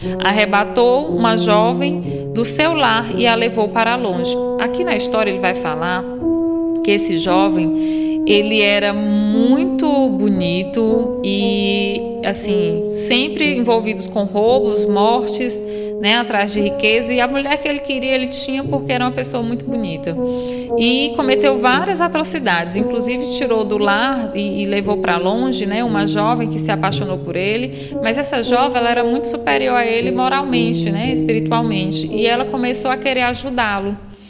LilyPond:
\new Staff \with { instrumentName = "tuba" } { \time 4/4 \tempo 4 = 58 fis4 f4 cis4 fis4 | b2 e'4 dis'4 | cis'4 c'4 cis'8 b8 ais4 | gis4 fis4 gis2 |
cis'2 cis4 cis'8 b8 | ais8 gis8 fis4 b4 cis'4 | fis4 dis4 cis4 cis'8 b8 | ais8 gis8 fis8 e8 dis4 gis4 | }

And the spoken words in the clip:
Arrebatou uma jovem do seu lar e a levou para longe. Aqui na história ele vai falar que esse jovem ele era muito bonito e assim sempre envolvidos com roubos, mortes, né, atrás de riqueza. E a mulher que ele queria ele tinha porque era uma pessoa muito bonita. E cometeu várias atrocidades, inclusive tirou do lar e, e levou para longe, né, uma jovem que se apaixonou por ele, mas essa jovem ela era muito superior a ele moralmente, né, espiritualmente, e ela começou a querer ajudá-lo.